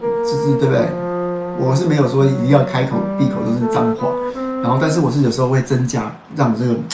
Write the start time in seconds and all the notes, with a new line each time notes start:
0.00 A#3
0.75 F3
2.18 F#3
2.89 G3
3.59 A3
3.97 B3
4.33 C4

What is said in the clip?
就是对不对？我是没有说一定要开口闭口都是脏话。然后，但是我是有时候会增加，让这个